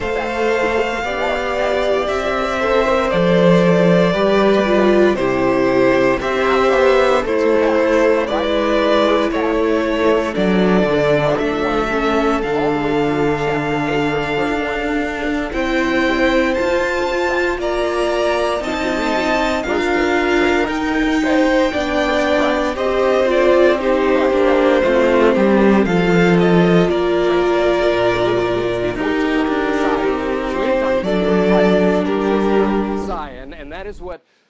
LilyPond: <<
  \new Staff \with { instrumentName = "violin" } { \time 4/4 \tempo 4 = 58 f''2 e''4 d''4~ | d''4 c''4 e''4 c''4 | d''4 cis''4 d''4 e''4 | f''2. g''4 |
a''4 ais''4 a''4 f''4 | g''2 dis''8 d''8 c''4~ | c''4 f''8 dis''8 d''2 | ais'4. c''8 d''4 ais'4 | }
  \new Staff \with { instrumentName = "violin" } { \time 4/4 c''4 d''4. c''4. | b'4 g'4 c''4 e'4 | b'4 a'2.~ | a'2. c''4~ |
c''4 d''4 dis''4 ais'4~ | ais'8 c''8 d''4 c''4 g'4 | f'8 g'8 a'4 ais'2 | g'2 a'4 g'4 | }
  \new Staff \with { instrumentName = "viola" } { \time 4/4 a'4 g'4. a'16 ais'16 a'4 | g'8 f'8 e'4 g'4 a'4 | e'2 d'4. cis'8 | d'2. e'4 |
f'2 dis'4 f'4 | dis'4 d'4 g'8 f'8 dis'8 d'8 | c'4 f'2. | dis'2 d'2 | }
  \new Staff \with { instrumentName = "cello" } { \time 4/4 a4 b4 c'4 f4 | g4 c4 c'8 b8 a4 | gis4 a4 fis8 d8 a4 | d2 d'4 c'4 |
f'4 ais4 c'4 d'4 | dis'4 b4 c'4. ais8 | a8 g8 f4 ais4 ais,4 | dis'8 d'8 c'4 fis4 g4 | }
>>